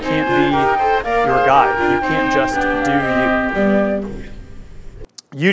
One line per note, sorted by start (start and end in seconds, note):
0.00 0.26 C4
0.00 0.25 D#4
0.00 0.52 C5
0.00 0.50 G#5
0.27 0.54 D4
0.27 0.52 F4
0.50 1.04 D#4
0.50 0.77 G4
0.50 0.77 A#4
0.50 1.00 G5
0.78 1.04 A4
0.78 1.03 C5
1.03 1.52 A#3
1.03 1.26 A#4
1.03 1.28 D5
1.03 1.53 F5
1.26 1.51 G#4
1.26 1.51 C5
1.51 1.77 D#4
1.51 1.77 G4
1.51 2.01 A#4
1.51 2.78 G5
1.77 2.01 D4
1.77 2.02 F4
2.01 2.51 C4
2.01 2.52 D#4
2.01 2.51 C5
2.53 2.99 B3
2.53 3.03 D4
2.53 4.05 G4
2.79 3.00 F5
2.99 3.49 C4
2.99 3.55 C4
2.99 3.50 D#5
3.53 4.03 G3
3.53 4.05 B3
3.53 4.03 D5